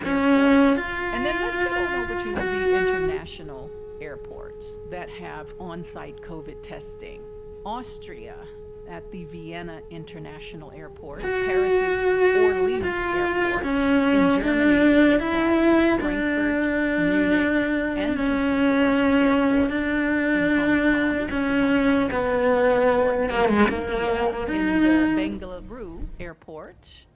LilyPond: \new Staff \with { instrumentName = "cello" } { \time 4/4 \tempo 4 = 76 cis'4 f'2 fis'4 | gis'1~ | gis'1~ | gis'2~ gis'16 fis'4.~ fis'16~ |
fis'16 f'4 cis'4 d'4 e'8.~ | e'16 d'2~ d'8. cis'4~ | cis'4 d'2 cis'4 | b4. ais16 gis16 ais4 dis'4 | }